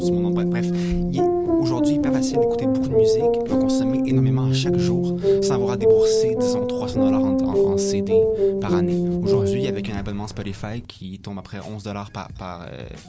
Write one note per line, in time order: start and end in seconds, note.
0.00 1.15 F3
1.17 1.46 F4
1.47 1.76 E4
1.76 2.02 D4
2.02 2.31 C4
2.33 2.61 A#3
2.61 2.90 C4
2.91 3.19 A3
3.19 3.48 A#3
3.50 4.07 C4
4.07 4.63 C3
4.63 5.21 F3
5.22 5.79 G3
5.80 6.36 A3
6.36 6.93 B3
6.95 7.52 C4
7.52 8.08 G3
8.08 8.37 A3
8.37 8.66 G3
8.67 9.24 F3
9.24 9.82 G3